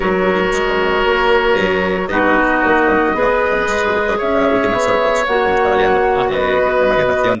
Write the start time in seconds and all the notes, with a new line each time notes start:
0.00 F#3 F#4 A#4 C#5
0.52 G#3
1.05 A#3
1.57 F#3
2.07 B3 D#4 F#4 D#5
2.64 A#3
3.14 B3 G#4 B4
3.67 G#3
4.18 C#4 C#5 E5
4.73 B3
5.26 A#3 F#4 F#5
6.32 B3 B4 D#5